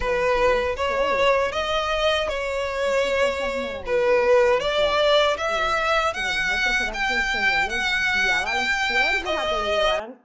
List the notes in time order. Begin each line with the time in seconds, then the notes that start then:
0.00 B4
0.76 C#5
1.52 D#5
2.28 C#5
3.86 B4
4.59 D5
5.37 E5
6.13 F#5
6.93 G5
7.69 F#5
8.45 G5
9.25 D#5